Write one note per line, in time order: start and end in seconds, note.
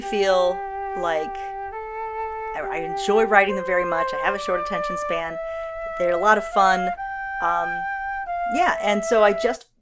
0.01 1.71 G4
1.71 2.58 A4
2.61 3.47 G4
3.47 4.34 C5
4.34 5.21 D5
5.22 6.51 E5
6.51 6.95 F5
6.96 8.26 G5
8.26 8.69 F5
8.69 9.56 E5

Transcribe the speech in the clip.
feel like I, I, enjoy writing them very much. I have a short attention span. They're a lot of fun. Um, yeah, and so I just